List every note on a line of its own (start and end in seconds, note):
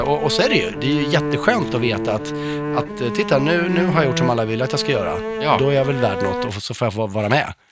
0.00 0.72 A3
0.74 1.44 D3
1.44 2.16 A2
2.17 2.87 D3
2.87 3.57 G#3
3.57 3.93 F#3
3.98 4.32 E3
4.32 5.77 A3
5.78 6.49 B3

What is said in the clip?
Och, och så är det ju, det är ju jätteskönt att veta att, att eh, titta, nu, nu har jag gjort som alla vill att jag ska göra. Ja. Då är jag väl värd något och så får jag vara med.